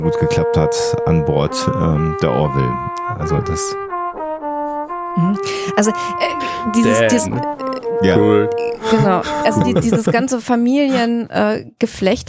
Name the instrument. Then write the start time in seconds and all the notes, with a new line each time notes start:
trombone
0.00 A#3
1.48 C4
1.94 G4
2.43 F4
3.20 G4
3.29 G#4
3.43 G4
3.89 F4
4.18 D#4
4.40 D4
4.88 F4
5.34 G4
5.84 F4
7.05 D#4
7.34 D4
7.57 C4
7.80 A#3
8.78 A3
9.24 D4